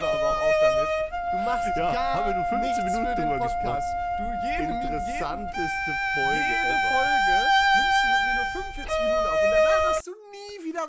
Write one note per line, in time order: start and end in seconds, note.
0.00 1.10 D#5
1.10 5.52 F5
5.52 8.85 G5
8.88 9.99 D#5